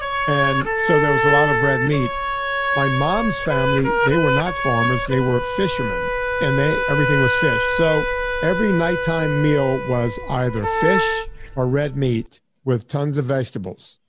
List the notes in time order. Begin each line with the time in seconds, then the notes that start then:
0.00 C#5
0.64 A4
1.91 C#5
3.49 B4
3.83 A#4
4.10 B4
4.45 C#5
5.09 B4
10.62 A4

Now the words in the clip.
And so there was a lot of red meat. My mom's family, they were not farmers, they were fishermen, and they everything was fish. So every nighttime meal was either fish or red meat with tons of vegetables.